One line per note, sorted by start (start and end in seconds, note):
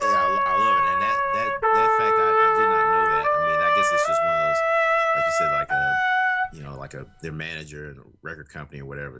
0.00 1.62 C#5
1.62 3.23 A4
3.23 4.04 D5
4.04 5.66 E5
5.69 6.50 F#5